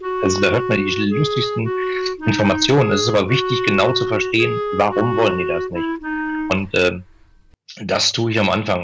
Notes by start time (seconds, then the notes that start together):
0.00 F#4
1.07 G#4
1.62 F#4
2.17 D#4
2.72 G#4
3.26 F#4
4.35 G#4
4.88 F#4
5.70 E4
5.99 D#4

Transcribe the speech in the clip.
also da hört man die lustigsten Informationen. Es ist aber wichtig, genau zu verstehen, warum wollen die das nicht. Und äh, das tue ich am Anfang.